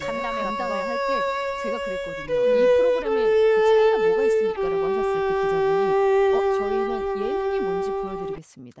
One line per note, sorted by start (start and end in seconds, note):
0.00 2.28 C#5
2.28 3.03 B4
3.03 4.55 A4
4.55 8.35 G4